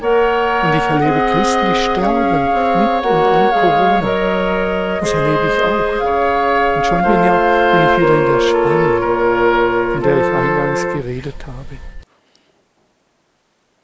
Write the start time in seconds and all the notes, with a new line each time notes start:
0.00 A#3 A#4 C#5 F#5
1.00 C4 G#4 D#5
2.00 C#4 C#5 F5
2.53 C4
3.01 A#3 F#4 F#5
3.50 G#3 G#4 F5
4.01 F#3 A#4 D#5
5.00 G#3 G#4 C5
5.99 C#3 C#5 F5
7.02 A3 F4 C5
7.99 A#3 C#5
8.52 A4
9.00 A#2 A#4
10.01 F3 A4 C5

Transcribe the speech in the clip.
Und ich erlebe Christen, die sterben mit und an Corona. Das erlebe ich auch. Und schon bin, ja, bin ich wieder in der Spannung von der ich eingangs geredet habe.